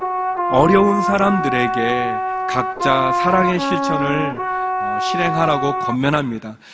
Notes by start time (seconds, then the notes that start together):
0.00 F#4
0.36 F4
1.16 F#4
2.79 F4
3.55 C#4
4.36 F#4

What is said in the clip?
어려운 사람들에게 각자 사랑의 실천을 어, 실행하라고 권면합니다.